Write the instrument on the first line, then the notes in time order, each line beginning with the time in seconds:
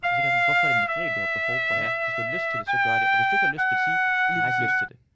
trumpet
0.02 F5
0.87 E5
2.66 G5
3.56 F#5